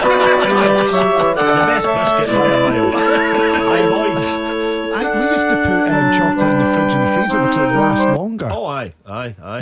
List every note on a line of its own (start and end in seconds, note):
0.00 0.44 B3
0.00 0.46 F#4
0.00 0.90 B4
0.00 0.91 D5
0.44 0.89 G3
0.44 1.34 G4
0.90 1.13 F#3
0.90 1.34 C#5
0.90 1.35 E5
1.16 1.37 E3
1.34 1.82 D3
1.34 2.25 A4
1.34 1.80 D5
1.34 1.80 F#5
1.82 2.27 A3
1.82 2.27 C#5
1.82 2.26 E5
2.25 2.69 G#3
2.25 4.98 E4
2.25 2.74 B4
2.25 2.71 D5
2.69 4.96 A3
2.69 6.35 A4
2.69 5.00 C#5
4.99 7.26 D4
4.99 5.90 D4
4.99 5.89 F#5
5.89 6.35 F#3
5.89 6.34 A5
6.35 7.26 G3
6.35 7.26 B4
6.35 8.16 G5
7.26 7.73 C4
7.26 8.16 D#4
7.26 7.68 C5
7.68 8.16 G3
7.68 7.91 A#4
7.97 8.16 C5